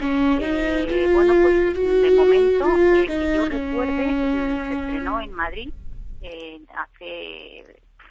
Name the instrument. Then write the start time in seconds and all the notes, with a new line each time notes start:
viola
0.00 C#4
0.40 D#4
0.89 F4
1.74 F#4
2.63 F4
3.07 D#4
3.50 C#4